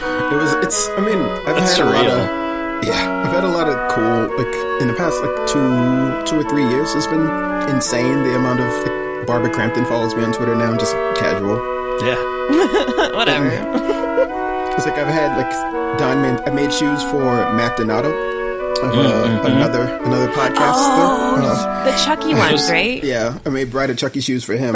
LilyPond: <<
  \new Staff \with { instrumentName = "flute" } { \time 4/4 \tempo 4 = 84 b'8 cis''8 dis''4 fis''4 e''4~ | e''4 dis''4 cis''4 d''4 | e''4 cis''4 d''4 cis''4 | b'2 cis''8 d''8 e''4 |
dis''2. e''4 | fis''4 g''4 fis''2~ | fis''4 cis''4 d''4 e''4 | a'4 d''2 cis''8 fis''8 | }
  \new Staff \with { instrumentName = "oboe" } { \time 4/4 fis'4 b'2. | ais'4 fis'4 cis''4 b'4~ | b'4 a'4. gis'8 a'4~ | a'4 gis'4 a'4 cis''4 |
b'2.~ b'8 ais'8 | b'2 cis''4 b'4 | d''4 cis''4 b'2 | a'4 gis'8 fis'8 e'4. gis'8 | }
  \new Staff \with { instrumentName = "clarinet" } { \time 4/4 dis'4 gis'4 fis'4 e'4 | cis'4 b4 fis'2 | e'2 d'4 e'4 | fis'4 e'4. fis'8 g'4 |
fis'2. e'4 | fis'4 e'2 d'8 cis'8 | b4 fis'2 e'4 | fis'8 e'8 d'8 cis'8 b4 cis'4 | }
  \new Staff \with { instrumentName = "bassoon" } { \time 4/4 b8 ais8 gis8 fis8 e8 dis8 cis4 | fis4 b4 ais4 b8 a8 | gis4 a8 gis8 fis4 e4 | d4 e4 a4 ais4 |
b2. cis'4 | dis'4 e'4 ais4 b4~ | b4 ais4 b4 cis'4 | d'8 cis'8 b8 a8 g4 a4 | }
>>